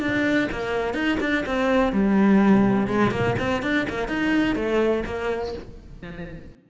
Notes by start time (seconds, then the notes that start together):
0.00 D4
0.51 A#3
0.93 D#4
1.20 D4
1.46 C4
1.92 G3
2.87 G#3
3.10 A#3
3.38 C4
3.62 D4
3.89 A#3
4.08 D#4
4.55 A3
5.05 A#3